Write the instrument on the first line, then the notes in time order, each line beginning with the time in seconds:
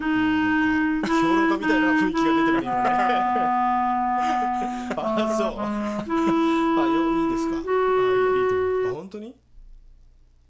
clarinet
0.00 D#4
1.05 E4
1.59 D#4
2.11 E4
2.62 B3
5.00 A3
5.53 G#3
6.06 E4
7.63 F#4